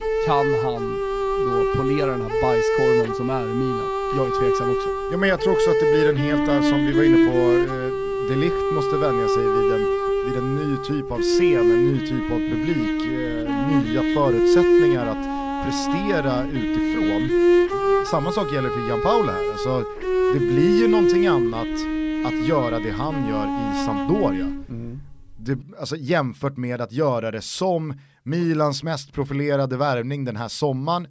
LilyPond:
\new Staff \with { instrumentName = "viola" } { \time 4/4 \tempo 4 = 78 a'4 g'2 a'4 | g'2. a'4 | d'4 e'8 f'8 g'2~ | g'2~ g'8 f'4 dis'8~ |
dis'4. cis'8 dis'8 f'4 cis'8~ | cis'4. dis'4 f'8 g'8 gis'8~ | gis'2 fis'8 f'4. | dis'2 cis'2 | }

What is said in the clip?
kan han då polera den här bajskorven som är Milan? Jag är tveksam också. Ja men jag tror också att det blir en helt, eh, som vi var inne på, eh, De Ligt måste vänja sig vid en, vid en ny typ av scen, en ny typ av publik, eh, nya förutsättningar att prestera utifrån. Samma sak gäller för Gianpaolo här, alltså, det blir ju någonting annat att göra det han gör i Sampdoria. Det, alltså, jämfört med att göra det som Milans mest profilerade värvning den här sommaren.